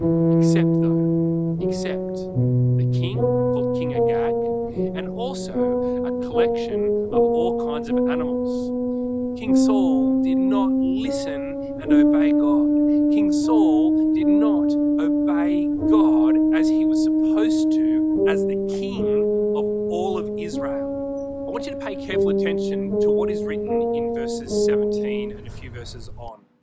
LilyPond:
\new Staff \with { instrumentName = "tuba" } { \time 4/4 \tempo 4 = 76 e2 fis4 b,4 | b4 ais4 fis4 b4 | ais8 gis8 ais4 b2 | c'2 cis'4 d'4~ |
d'4 dis'4 d'2 | dis'2. g4 | gis2 cis'2 | g4 gis4 ais4 gis4 | }